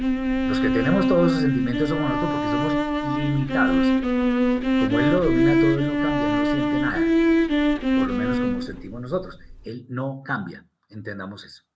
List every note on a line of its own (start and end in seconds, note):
0.00 1.72 C4
1.72 3.45 D4
3.49 4.03 C4
4.03 4.60 B3
4.63 4.90 C4
4.90 5.19 D4
5.24 5.77 E4
5.77 6.93 D4
6.95 7.49 E4
7.49 7.78 D4
7.82 8.08 C4
8.08 8.66 B3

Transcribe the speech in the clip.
Los que tenemos todos esos sentimientos somos nosotros porque somos limitados. Como Él lo domina todo, Él no cambia, Él no siente nada por lo menos como sentimos nosotros. Él no cambia, entendamos eso.